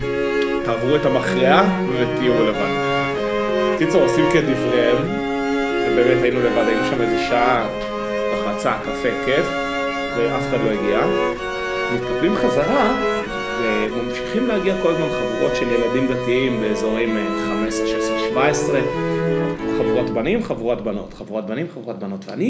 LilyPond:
<<
  \new Staff \with { instrumentName = "violin" } { \time 4/4 \tempo 4 = 95 cis''2. dis''4 | f''4 dis''4 cis''4 dis''4 | f''2 fis''4 f''4 | dis''2 f''2~ |
f''4 cis''4 fis''4 dis''4 | e''4 fis''4 dis''2~ | dis''2. e''4 | cis''4 b'2 a'4 | }
  \new Staff \with { instrumentName = "violin" } { \time 4/4 gis'4 ais'2~ ais'8 c''8 | cis''4 c''4 ais'4 gis'4~ | gis'2.~ gis'8 ais'8 | c''2 cis''2~ |
cis''4 gis'4 cis''4 b'4~ | b'4 cis''4 b'2~ | b'1 | a'2 gis'4 e'4 | }
  \new Staff \with { instrumentName = "viola" } { \time 4/4 f'2 fis'2 | gis'4. fis'8 f'4 dis'4 | cis'4 f'4 dis'4 f'8 g'8 | gis'1~ |
gis'4 f'4 fis'2 | gis'4 fis'2.~ | fis'2. e'4~ | e'4 fis'4 e'8 d'8 cis'4 | }
  \new Staff \with { instrumentName = "cello" } { \time 4/4 cis'4 ais4 fis4 dis4 | cis4 gis4 ais4 c'4 | cis'2 c'4 cis'4 | gis2 cis'2 |
cis4 b4 ais4 b4 | ais8 gis8 ais4 b2~ | b2 a4 gis4 | a4 d4 e4 a,4 | }
>>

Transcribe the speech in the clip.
תעברו את המכרעה ותהיו לבד. קיצור, עושים כדבריהם, ובאמת היינו לבד, היינו שם איזה שעה, רחצה, קפה, כיף, ואף אחד לא הגיע. מתקפלים חזרה, וממשיכים להגיע כל הזמן חבורות של ילדים דתיים באזורים אה, 15, 16, 17, חבורת בנים, חבורת בנות, חבורת בנים, חבורת בנות, ואני...